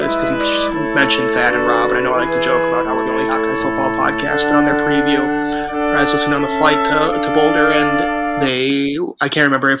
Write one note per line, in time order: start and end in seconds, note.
0.00 0.73 G#3
0.00 1.44 E4
0.00 0.71 B4
0.00 0.35 E5
0.37 0.72 D5
0.72 1.43 A3
0.72 2.12 A4
0.72 1.43 C#5
1.43 2.14 D3
1.43 2.13 F#4
1.43 2.84 B4
2.12 2.83 E3
2.12 4.25 E4
2.12 2.83 G#4
2.83 3.54 A3
2.83 5.67 A4
2.83 4.25 C#5
3.57 4.27 A2
4.26 5.68 D3
4.26 5.69 D4
4.26 6.37 F#5
5.67 6.41 D4
5.67 8.49 A4
5.67 6.38 D5
6.37 7.09 C#4
6.37 7.09 E5
6.37 7.06 A5
7.06 8.49 D4
7.06 8.49 D5
7.06 8.47 F5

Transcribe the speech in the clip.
this because you mentioned Thad and Rob, and I know I like to joke about how we're the only Hawkeye football podcast, but on their preview, I was listening on the flight to, to Boulder, and they, I can't remember if